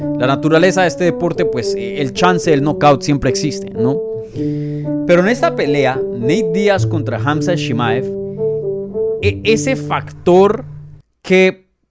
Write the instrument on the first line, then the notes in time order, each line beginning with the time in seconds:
tuba
0.00 D4
0.79 C#4
1.04 B3
1.36 A3
1.61 G3
2.15 A3
2.44 G3
2.70 F#3
3.23 G3
3.74 A3
4.35 D3
4.84 D4
5.13 C#4
5.39 B3
5.63 A3
5.93 G3
6.21 A3
6.75 A2
7.32 D3
7.84 G3
8.37 A3
8.61 G3
8.92 A3
9.21 G2
9.44 D3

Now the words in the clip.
la naturaleza de este deporte, pues el chance del knockout siempre existe, ¿no? Pero en esta pelea, Nate Díaz contra Hamza Shimaev, e, ese factor que